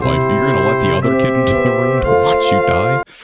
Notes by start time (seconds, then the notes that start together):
0.00 C3 E4 G4 C5
1.01 C4 G4 C5 E5
1.52 B3
2.03 A3 F4 F5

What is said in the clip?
life. You're gonna let the other kid into the room to watch you die?